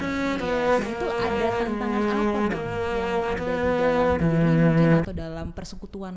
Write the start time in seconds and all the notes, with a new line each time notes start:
0.00 C#4
0.39 B3
0.81 A#3
1.66 G#3
2.52 A#3
3.38 B3
4.19 E3